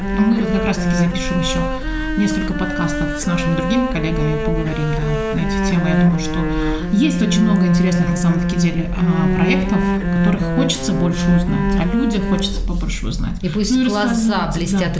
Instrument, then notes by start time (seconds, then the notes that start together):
cello
0.00 G3
0.41 A3
0.75 F3
1.10 C4
1.81 D#4
2.51 D4
3.23 C4
3.94 A3
4.69 A#3
5.01 A3
5.39 G3
5.75 F3
6.10 D#3
6.80 F3
8.97 F#3
9.64 G3
10.02 F3
10.38 E3
10.74 C3
11.11 F3
11.46 G3
11.83 A#3
12.17 G3